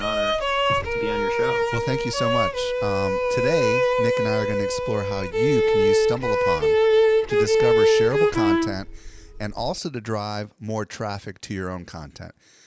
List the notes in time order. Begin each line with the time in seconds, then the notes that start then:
0.00 D#5
0.40 C#5
0.84 A#4
2.12 C#5
2.53 B4
5.31 A4
6.21 B4
6.60 A4
7.29 G#4
7.47 A4
8.12 G#4
8.34 E4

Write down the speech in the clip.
honor to be on your show. Well, thank you so much. Um, today, Nick and I are going to explore how you can use StumbleUpon to discover shareable content and also to drive more traffic to your own content.